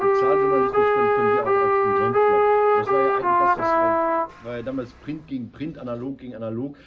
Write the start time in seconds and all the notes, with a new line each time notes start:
0.00 G4
0.73 G#4
1.45 G4
2.13 G#4
2.86 G4
3.22 F4
3.58 E4